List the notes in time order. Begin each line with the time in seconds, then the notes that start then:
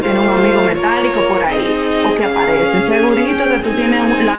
0.00 A3 F4 C5 F5
0.74 A#3 A#4 C#5
1.45 C4 D#4 G#4 D#5
2.17 C#4 F5
2.91 G#5
3.12 F5
3.26 G5
3.62 C4 D#4 G#5